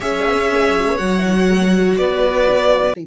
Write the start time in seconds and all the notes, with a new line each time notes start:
0.00 C#4 G#4 C#5 E5
0.97 F#3 F#4 F#5
1.97 B3 B4 D5